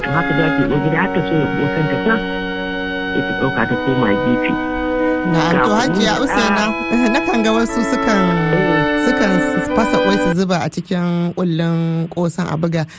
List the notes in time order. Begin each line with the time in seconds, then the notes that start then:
0.00 C#4 G#4 F5
0.68 F#3 A#4 F#5
3.66 B3 D#4 B4
6.32 E4 G#5
7.67 C#4 A4 E5
8.35 D4 F#5
9.01 C4
9.67 B3 B4 G5